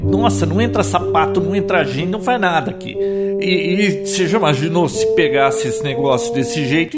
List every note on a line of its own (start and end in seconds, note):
0.00 0.98 G2
0.99 1.97 G3
1.99 2.92 F#3
2.92 4.89 G3
4.93 5.90 A3
5.90 6.89 A#3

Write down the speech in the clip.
nossa, não entra sapato, não entra gente, não faz nada aqui. E, e, você já imaginou se pegasse esse negócio desse jeito?